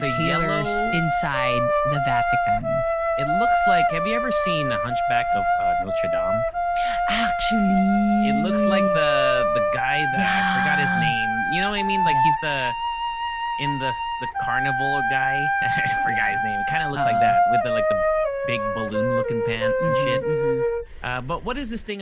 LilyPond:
\new Staff \with { instrumentName = "flute" } { \time 4/4 \tempo 4 = 92 e''4 f''4 d''4 f''4 | e''4 f''4 d''4. f''8~ | f''4 e''4 f''2~ | f''4 d''2 g''4~ |
g''2 a''4 ais''4~ | ais''2 g''2~ | g''2 f''4 dis''4 | cis''4 c''8 ais'8 c''4 ais'4 | }